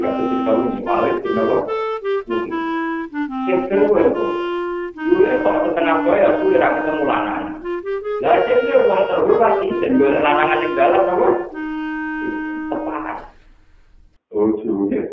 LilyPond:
\new Staff \with { instrumentName = "clarinet" } { \time 4/4 \tempo 4 = 146 c'2 f'4 g'4 | a'4 g'8 f'8 e'4. d'8 | c'4 d'8 e'8 f'2 | dis'2 d'4 dis'4~ |
dis'2~ dis'8 f'8 g'8 gis'8 | ais'2~ ais'8 gis'8 g'8 f'8 | dis'4 f'2. | dis'1 | }